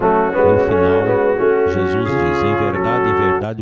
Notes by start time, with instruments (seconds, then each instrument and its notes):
0.00 tuba F#3, trombone A3, horn C#4, trumpet F#4
0.32 tuba G#3, trombone B3
0.68 tuba A3, trombone C#4
1.03 tuba G#3, trombone B3
1.36 tuba A3, trombone C#4, horn F#4
1.72 tuba F#3
2.04 tuba C#3, horn F4, trumpet G#4
2.73 tuba F#3, horn F#4, trumpet A4